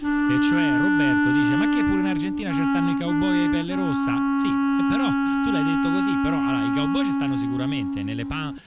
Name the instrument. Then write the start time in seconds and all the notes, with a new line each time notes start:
clarinet
0.00 D4
2.44 C#4
3.03 D4
3.67 C#4